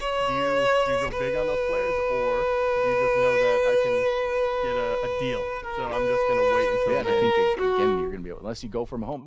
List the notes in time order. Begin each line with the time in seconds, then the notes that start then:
0.00 C#5
1.11 B4
5.62 A#4
5.92 B4
7.02 A#4
7.58 F#4